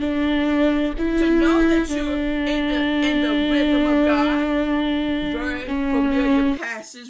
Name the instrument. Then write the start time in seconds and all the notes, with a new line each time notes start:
viola
0.00 D4
0.98 E4
1.88 D4
5.67 C#4